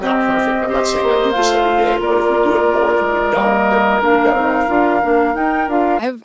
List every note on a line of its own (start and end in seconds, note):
0.00 1.00 C4
0.00 0.66 C4
0.00 0.68 G4
0.00 1.31 D#5
0.66 1.33 G4
0.66 2.00 C5
1.02 1.35 A#3
1.31 1.99 A3
1.31 3.33 F4
1.31 1.97 F5
1.99 2.99 A#3
1.99 5.99 A#4
1.99 3.34 D5
3.00 3.33 G#3
3.34 4.00 G3
3.34 4.01 A#3
3.34 4.00 D#5
4.00 4.32 A#3
4.00 4.34 D4
4.00 5.35 F5
4.32 4.65 C4
4.32 4.67 D#4
4.67 5.02 D4
4.67 5.00 F4
5.01 5.34 A#3
5.01 5.34 D4
5.34 5.67 D#4
5.34 5.68 G5
5.67 5.99 D4
5.67 5.99 F4
5.67 5.99 F5